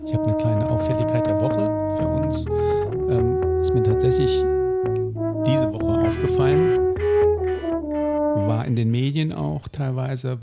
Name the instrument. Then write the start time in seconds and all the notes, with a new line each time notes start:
horn
0.00 D#4
2.46 G#4
2.88 F#4
5.15 E4
5.32 D#4
5.75 E4
6.16 F#4
6.97 G#4
7.38 F#4
7.62 E4
7.81 D4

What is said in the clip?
Ich habe eine kleine Auffälligkeit der Woche für uns. Ähm, ist mir tatsächlich diese Woche aufgefallen. War in den Medien auch teilweise.